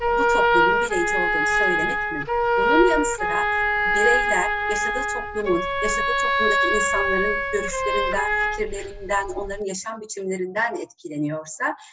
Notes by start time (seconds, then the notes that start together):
0.00 A#4
0.89 G#4
2.27 A#4
3.18 G#4
5.44 C#5
7.71 C5
8.15 G#4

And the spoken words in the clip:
bu toplumun bireyci olduğunu söylemek mümkün. Bunun yanı sıra bireyler yaşadığı toplumun, yaşadığı toplumdaki insanların görüşlerinden, fikirlerinden, onların yaşam biçimlerinden etkileniyorsa